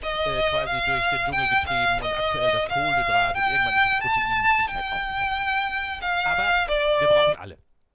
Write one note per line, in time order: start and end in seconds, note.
0.02 0.65 D#5
0.65 1.32 F5
1.32 1.65 G5
1.66 1.99 F5
2.02 2.68 D#5
2.69 3.34 F5
3.34 4.00 G5
4.00 4.67 A5
4.67 6.01 G5
6.01 6.67 F5
6.68 7.34 D5